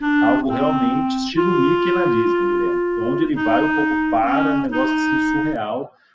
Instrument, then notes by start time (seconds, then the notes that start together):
clarinet
0.00 D4
0.45 C4
1.33 F4
3.33 D#4
4.22 C#4
4.69 D#4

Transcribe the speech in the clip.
algo realmente estilo Mickey na Disney, ele é. Onde ele vai, o povo para, negócio assim surreal,